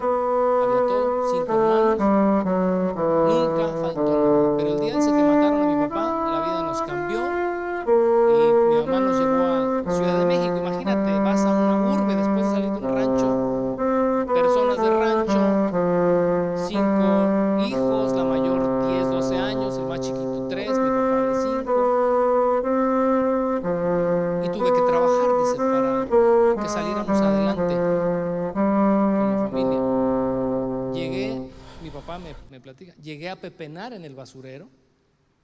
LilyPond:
\new Staff \with { instrumentName = "bassoon" } { \time 4/4 \tempo 4 = 61 b4. a8 g8 fis8 e4 | d4 d'4 e'4 f'4 | ais4 c'4 f4 g4~ | g4 c4 c'8 b8 a8 g8 |
f4 g4 c2~ | c4 c'4 b4 c'4 | f4 b4 c'8 ais8 gis8 g8 | f4 g4 c2 | }